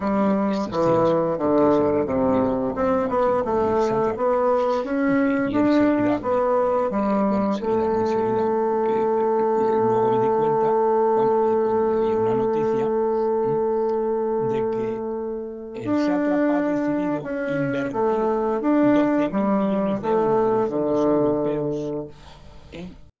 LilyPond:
\new Staff \with { instrumentName = "bassoon" } { \time 4/4 \tempo 4 = 87 g4 e4 d4 c4 | c'8 b8 a4 b4 cis'4 | d'4 b4 g4 a4~ | a1~ |
a1~ | a2. d'4~ | d'4 cis'4 a4 d'4 | g4 a4 d2 | }